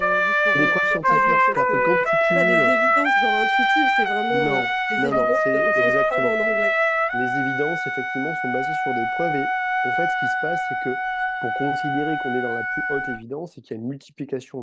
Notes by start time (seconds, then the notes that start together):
0.00 D5
1.03 C5
1.55 B4
2.05 E5
3.04 G5
4.05 F#5
5.11 D#5
6.10 E5
7.09 F#5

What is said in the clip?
juste pour. C'est des preuves scientifiques. C'est-à-dire que, quand tu cumules. Pas des évidences genre intuitives, c'est vraiment non, euh, des non, évidences non, c'est exactement en anglais. Les évidences, effectivement, sont basées sur des preuves. Et en fait, ce qui se passe, c'est que pour considérer qu'on est dans la plus haute évidence et qu'il y a une multiplication